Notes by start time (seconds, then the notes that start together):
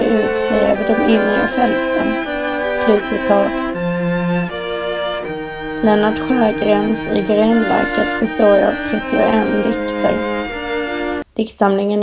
0.00 A3 A4 C5 F#5
0.74 B3 G4 D5 G5
1.16 F4
1.48 C4 E4 C5
2.24 B3 D4 D5
2.61 G4
2.99 C4 E4 C5
3.73 F3 F4 A5
4.48 A#3 A#4 D5
5.24 D#3 D#4 G5
7.49 D4 F4 F5
8.22 D#4 G5
8.62 D4
8.98 C4 C5
9.38 A#3
9.70 G#3 F5
10.45 A#3 A#4
10.52 D4
10.86 F4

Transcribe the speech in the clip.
ut sig över de inre fälten. Slutcitat. Lennart Sjögrens I grenverket består av 31 dikter. Diktsamlingen